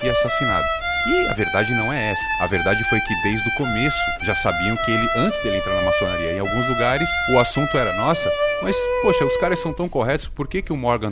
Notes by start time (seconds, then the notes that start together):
0.00 D5
0.27 E5
0.80 F5
1.37 G5
1.94 A5
2.51 G5
3.07 A5
3.32 G5
3.62 F5
4.19 G5
4.48 F5
4.75 E5
5.29 D5
6.44 E5
6.94 F5
7.54 E5
8.12 D5
8.65 B4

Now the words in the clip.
e assassinado. E a verdade não é essa. A verdade foi que desde o começo já sabiam que ele, antes dele entrar na maçonaria, em alguns lugares, o assunto era: nossa, mas, poxa, os caras são tão corretos, por que, que o Morgan